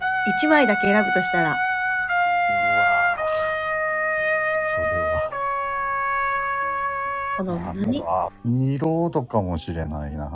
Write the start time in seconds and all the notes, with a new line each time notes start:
0.00 F#5
2.08 F5
3.16 D#5
5.31 C#5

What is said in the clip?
一枚だけ選ぶとしたら。うわぁそれは。このなんだ何？ろうあ、ミーロードかもしれないな。